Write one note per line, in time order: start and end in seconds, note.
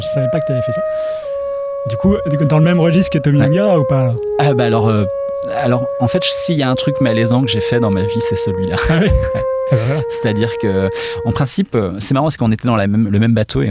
0.00 1.23 D#5
1.23 3.28 C#5
3.32 4.12 C5
4.12 4.94 G#4
4.94 6.58 C#5
6.61 7.41 C5
7.41 9.04 A#4
9.04 9.86 C5
9.86 11.50 A#4